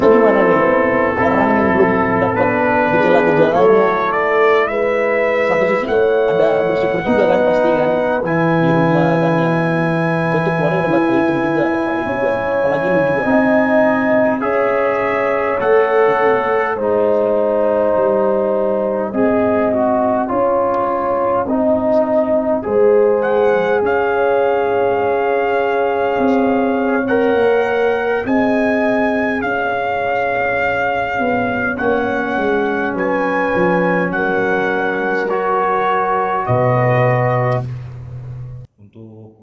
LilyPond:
<<
  \new Staff \with { instrumentName = "trumpet" } { \time 4/4 \tempo 4 = 51 a'2 b'4 cis''8 d''8 | e''4 fis''2 gis''4~ | gis''1~ | gis''16 e''4 fis''4 gis''4.~ gis''16~ |
gis''2.~ gis''8. fis''16~ | fis''16 f''2~ f''8. fis''4 | gis''4 f''2 fis''4 | gis''4 fis''4 cis''4 dis''4 | }
  \new Staff \with { instrumentName = "horn" } { \time 4/4 e'4 a'4. gis'8 a'4 | b'4 cis''4 b'2~ | b'2~ b'16 cis''4 dis''8.~ | dis''16 cis''2 c''4.~ c''16~ |
c''16 dis''4 cis''4 dis''4 c''8.~ | c''16 cis''2.~ cis''8. | dis''4 cis''2. | b'4 ais'2 b'4 | }
  \new Staff \with { instrumentName = "trombone" } { \time 4/4 c'4 e'4 d'4 e'4~ | e'2 dis'4 e'4~ | e'2.~ e'16 dis'8.~ | dis'16 gis'4 a'4 dis'4.~ dis'16~ |
dis'16 gis'8 fis'8 f'4 dis'4 gis'8.~ | gis'2. ais'4 | gis'2. cis'4~ | cis'2 fis'2 | }
  \new Staff \with { instrumentName = "tuba" } { \time 4/4 a8 b8 c'4 b4 a4 | gis4 a4 b4 e4~ | e4~ e16 e'4 cis'4 c'8.~ | c'16 cis'4 a4 gis4 g8.~ |
g16 c'4 cis'4 c'4 gis8.~ | gis16 cis'2 c'4 ais8. | c'4 cis'4. b8 ais8 gis8 | fis8 f8 fis2 b,4 | }
>>